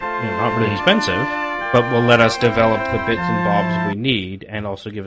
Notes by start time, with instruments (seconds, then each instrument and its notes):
0.00 cello A3, trombone F4, trumpet C5 A5
0.77 cello D4, trumpet D5
1.59 cello A#3, trumpet G5
2.33 cello C4, trumpet C5
2.40 trombone E4
3.16 cello F3, trombone F4, trumpet A5
3.55 trombone E4